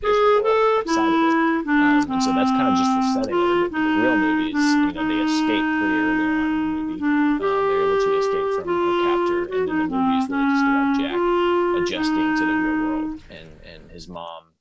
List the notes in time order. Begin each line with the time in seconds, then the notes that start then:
0.02 G#4
0.42 A4
0.85 E4
1.64 D4
2.06 C4
3.28 F4
3.70 D#4
4.50 D4
4.94 D#4
6.98 D4
7.39 G4
8.64 F4
9.48 F#4
9.66 D#4
9.87 C4
10.27 C#4
11.09 F4
11.92 D#4